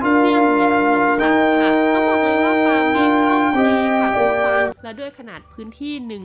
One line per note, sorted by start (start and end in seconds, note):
0.00 1.18 D4
0.00 1.18 F4
0.00 3.55 A#4
0.00 1.19 F5
1.18 2.94 D#4
1.18 4.72 G5
2.94 3.52 D4
2.94 3.52 F4
3.52 4.11 C4
3.52 4.72 G4
3.52 4.13 D#5
4.13 4.72 A#3
4.13 4.72 D5